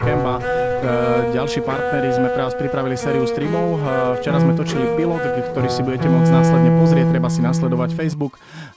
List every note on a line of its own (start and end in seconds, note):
0.01 0.40 B2
0.40 0.83 B3
0.84 1.70 A#3
1.72 2.99 B3
2.99 3.42 A#3
3.43 3.86 G#3
3.86 4.28 B3
4.28 4.71 E3
4.73 5.14 A#3
5.14 5.57 B3
5.58 5.99 B2
5.99 8.13 E3